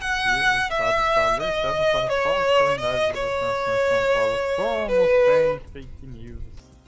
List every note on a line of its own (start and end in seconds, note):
0.00 0.70 F#5
0.70 1.39 E5
1.39 2.09 D#5
2.09 2.77 C#5
2.77 3.12 D#5
3.14 4.88 C#5
4.88 5.58 B4